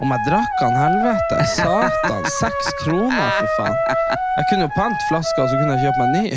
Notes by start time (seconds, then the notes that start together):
0.00 G#5
0.51 F#5
1.02 E5
1.55 D#5
2.05 C#5
3.13 D#5
3.62 E5
4.15 F#5
4.68 G#5
5.22 E5
5.70 F#5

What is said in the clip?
Om jeg drakk han helvete! Satan! Seks kroner, for faen! Jeg kunne jo pante flaska, og så kunne jeg kjøpe meg ny.